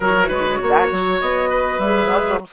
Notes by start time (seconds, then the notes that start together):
0.00 F#3 F#4 A#4 C#5
0.28 G#3 B4
0.61 A#3 C#5
0.91 F#3
1.20 B3 D#5
1.49 B4
1.78 G3 G#4 E5
2.07 G#3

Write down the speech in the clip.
de mediunidade, nós vamos